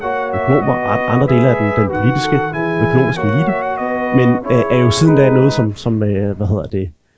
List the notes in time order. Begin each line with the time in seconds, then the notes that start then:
0.00 A#3 F#4 C#5 F#5
0.32 E5
0.62 B3 B4 D#5
1.26 G#3 G#4 E5
1.89 D#3 F#4 F#5
2.21 A4
2.51 E3 E4 G#4 G#5
3.14 A#3 F#4 C#5 F#5
3.47 E5
3.62 F#5
3.77 B3 B4 D#5
4.42 C#4 E4 G#4 C#5
5.05 G#3 D#4 B4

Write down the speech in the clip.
økonomer og andre dele af den, den politiske og økonomiske elite, men øh, er jo siden da noget, som, som øh, hvad hedder det,